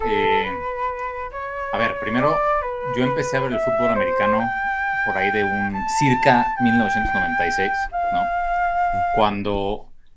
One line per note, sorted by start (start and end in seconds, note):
0.00 0.43 A4
0.43 1.30 B4
1.31 2.19 C#5
2.19 2.61 D5
2.61 3.49 B4
3.51 3.95 E5
3.95 4.39 C5
4.39 5.70 G5
5.72 6.56 A5
6.56 7.88 G5
7.91 9.21 F5